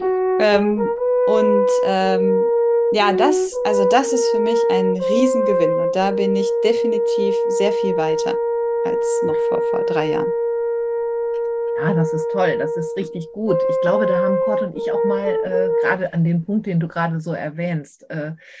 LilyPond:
\new Staff \with { instrumentName = "horn" } { \time 4/4 \tempo 4 = 120 fis'4 gis'8 ais'8 b'2 | ais'2 fis'4 b'4 | ais'2 c''2 | ais'1~ |
ais'1~ | ais'1~ | ais'2. c''4~ | c''4. ais'4 a'8 ais'4 | }